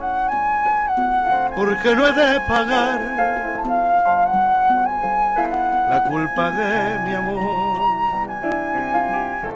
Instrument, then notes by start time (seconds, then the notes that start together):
flute
0.00 F#5
0.28 G#5
0.87 F#5
1.50 G#5
3.67 F5
4.25 F#5
4.85 G#5
5.49 F#5
6.09 G#5
7.35 A#5
8.27 G#5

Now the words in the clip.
Porque no he de pagar la culpa de mi amor.